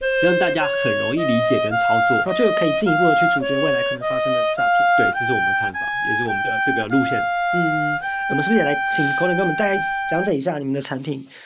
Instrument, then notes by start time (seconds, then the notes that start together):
clarinet
0.01 C5
0.59 C#5
1.16 D#5
1.70 F5
2.26 D#5
2.85 F5
3.40 C#5
4.00 D#5
4.56 F5
5.13 G5
5.73 G#5
6.27 G5
6.89 F5
8.01 G5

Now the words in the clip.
让大家很容易理解跟操作，那就可以进一步的去阻绝未来可能发生的诈骗。对，这是我们的看法，也是我们的这个路线。嗯，我们是不是也来请 Colin 跟我们大概讲解一下你们的产品